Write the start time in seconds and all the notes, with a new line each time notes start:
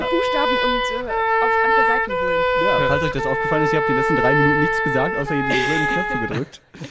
0.00 B4
1.08 A4
2.09 B4
3.17 A4
5.25 G#4